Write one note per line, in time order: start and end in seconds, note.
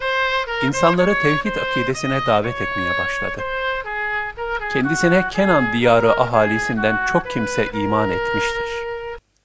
0.00 0.46 C5
0.46 0.70 A#4
0.72 0.97 C5
0.97 1.44 C#5
1.44 1.92 C5
1.93 2.41 D#5
2.42 3.38 C#5
3.38 3.84 C5
3.84 4.32 G#4
4.37 4.60 A#4
4.60 4.83 G#4
4.83 5.32 F#4
5.33 5.82 G#4
5.82 6.30 A#4
6.33 6.75 G#4
6.75 7.24 F#4
7.25 7.72 B4
7.72 9.18 A#4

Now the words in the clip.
İnsanları tevhid akidesine davet etmeye başladı. Kendisine Kenan diyarı ahalisinden çok kimse iman etmiştir.